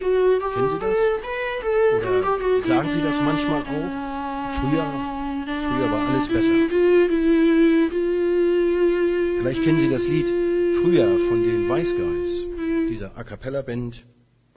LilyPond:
\new Staff \with { instrumentName = "viola" } { \time 4/4 \tempo 4 = 148 fis'4 g'4 a'4 b'4 | a'4 fis'8 g'8 fis'8 e'8 d'4~ | d'4 cis'2.~ | cis'4. d'2 e'8~ |
e'8 f'4 e'2 f'8~ | f'2.~ f'8 e'8~ | e'8 f'2.~ f'8~ | f'2. e'4 | }